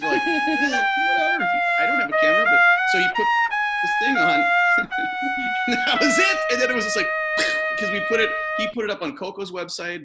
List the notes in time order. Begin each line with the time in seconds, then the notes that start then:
0.01 G#5
0.71 G5
1.39 F5
2.11 D#5
2.45 F5
2.77 F#5
3.14 A#5
3.50 G#5
4.14 F5
4.91 F#5
5.95 E5
6.27 D#5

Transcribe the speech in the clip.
We're like, eh, whatever. If you, I don't have a camera, but so he put this thing on, and that was it. And then it was just like, because we put it, he put it up on Coco's website.